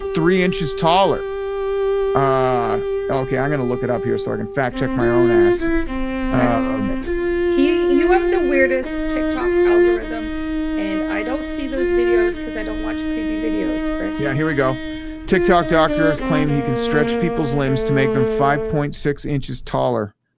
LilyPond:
\new Staff \with { instrumentName = "viola" } { \time 4/4 \tempo 4 = 102 g'1~ | g'1 | c'8 f'4 e'8 c'2 | f'2. dis'4 |
f'4 dis'2. | f'4 dis'2.~ | dis'2 f'8 dis'8 d'8 c'8 | ais2 a2 | }